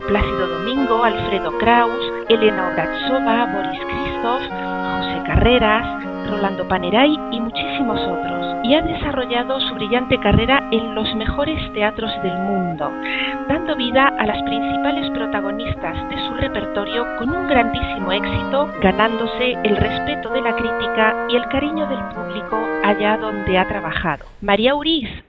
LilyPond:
<<
  \new Staff \with { instrumentName = "flute" } { \time 4/4 \tempo 4 = 80 dis''4 f''4 cis''4 dis''4 | f''8 fis''8 gis''4 fis''4 f''4 | dis''2 f''2 | dis''1 |
f''4 gis''4. fis''8 f''4 | dis''4 gis''4 dis''4 f''4 | dis''2 f''4 cis''4~ | cis''2. c''4 | }
  \new Staff \with { instrumentName = "oboe" } { \time 4/4 c''2 ais'4 gis'4~ | gis'4 cis''8 b'8 ais'4 f'4 | ais'4 gis'2.~ | gis'1~ |
gis'1~ | gis'2~ gis'8 fis'8 f'4 | ais'4 c''4 a'4 f'4~ | f'4 dis'8 f'8 g'4 gis'4 | }
  \new Staff \with { instrumentName = "clarinet" } { \time 4/4 g'4 f'2 dis'4 | cis'8 dis'8 f'4 cis'2~ | cis'4 c'4 cis'2 | c'1 |
cis'4 dis'8 cis'8 dis'4 cis'4~ | cis'4 dis'2 cis'4~ | cis'4 c'8 ais8 c'4 ais4~ | ais2 dis'2 | }
  \new Staff \with { instrumentName = "bassoon" } { \time 4/4 c'4 a4 ais4 c'4 | cis'4 cis4 fis4 gis4 | fis4 gis4 cis8 dis8 f8 cis8 | gis1 |
cis'4 c'2 cis'4~ | cis'4 c'2 cis'4 | g4 a4 f4 ais4~ | ais8 gis8 g8 f8 dis4 gis4 | }
>>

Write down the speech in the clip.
Plácido Domingo, Alfredo Kraus, Elena Obratsova, Boris Christoph, José Carreras, Rolando Paneray y muchísimos otros, y ha desarrollado su brillante carrera en los mejores teatros del mundo, dando vida a las principales protagonistas de su repertorio con un grandísimo éxito, ganándose el respeto de la crítica y el cariño del público allá donde ha trabajado. María Uriz